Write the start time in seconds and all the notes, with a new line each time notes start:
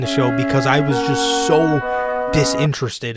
0.00 C#4 G#4 E5
0.88 A#3 F#4 F#5
1.78 B3 D#5
2.26 C#4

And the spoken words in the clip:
the show because I was just so disinterested